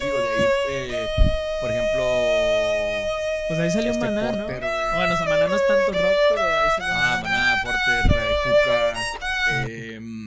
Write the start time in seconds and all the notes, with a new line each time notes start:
0.00 C#5
0.89 D#5
4.61 E5
5.26 D5
5.48 C#5
5.93 D5
6.36 E5
6.80 F#5
7.24 G5
7.65 F#5
8.08 D5
8.94 A#5
9.21 F#5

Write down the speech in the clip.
Digo, de ahí, eh, por ejemplo, Pues ahí salió Este Maná, Porter, ¿no? Bueno, o sea, Maná no es tanto rock, pero de ahí salió Ah, Maná. ¿no? Maná, Porter, eh, Cuca. Eh,